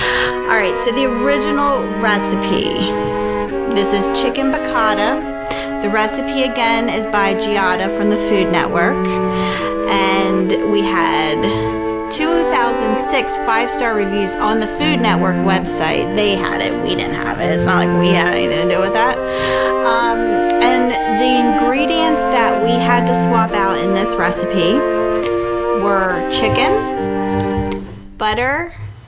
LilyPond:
<<
  \new Staff \with { instrumentName = "flute" } { \time 4/4 \tempo 4 = 69 dis''2. b'4 | cis''4 dis''4 e''2~ | e''2 d''2 | cis''2 b'4 a'4~ |
a'2 ais'2 | c''4 d''4 dis''4 f''4 | g''4 f''2 d''4 | dis''4 d''4 c''4 ais'4 | }
  \new Staff \with { instrumentName = "flute" } { \time 4/4 b'2 ais'4 gis'4 | g'4 gis'2. | a'4 b'4 a'4 b'4 | a'2 g'2 |
f'1 | a'4 ais'4 c''4 ais'4~ | ais'4 c''4 a'4 f'4 | c''4 ais'4 g'2 | }
  \new Staff \with { instrumentName = "viola" } { \time 4/4 fis'4 gis'4 dis'2 | cis'4 dis'4 cis'2~ | cis'4 e'4 fis'4 e'4~ | e'2 d'2~ |
d'4 c'4 d'2 | f'2 g'4 f'4 | dis'8 d'8 c'2 ais4 | f'2 dis'4 d'4 | }
  \new Staff \with { instrumentName = "cello" } { \time 4/4 b8 ais8 gis4 g4 gis4 | ais4 c'4 cis'2 | a4 gis4 fis4 gis4 | a2 b8 c'8 d'4~ |
d'4 f4 ais,2 | f4 ais4 c'4 d'4 | dis'4 a4 f4 ais4 | a4 ais4 c'4 g4 | }
>>